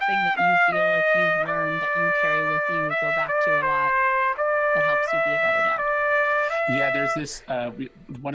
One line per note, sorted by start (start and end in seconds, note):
0.00 0.36 G5
0.36 0.72 F5
0.72 1.44 D#5
1.47 2.89 D5
2.89 3.26 E5
3.28 3.62 D5
3.62 4.34 C5
4.37 5.07 D5
5.07 5.77 E5
5.77 6.49 D5
6.49 7.22 E5